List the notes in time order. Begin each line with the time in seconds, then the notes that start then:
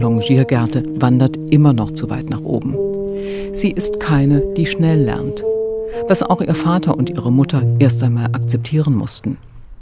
0.00 A#3
0.52 D#3
2.71 G3
3.77 G#3
4.32 G3
4.86 G#3
5.40 A3
5.92 A#3
6.48 D#3
7.00 F3
7.57 A#2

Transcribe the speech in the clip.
Longiergerte wandert immer noch zu weit nach oben. Sie ist keine, die schnell lernt. Was auch ihr Vater und ihre Mutter erst einmal akzeptieren mussten.